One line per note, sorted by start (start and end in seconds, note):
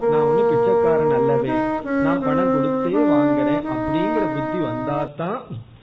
0.00 1.45 A#3
1.46 1.82 D#4
1.84 2.20 C#4
2.20 2.91 C4
2.91 3.63 D4
3.63 5.07 D#4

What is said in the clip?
நான் ஒண்ணு பிச்சைக்காரன் அல்லவே. நான் பணம் கொடுத்தே வாங்குறேன் அப்படிங்கிற புத்தி வந்தாதான்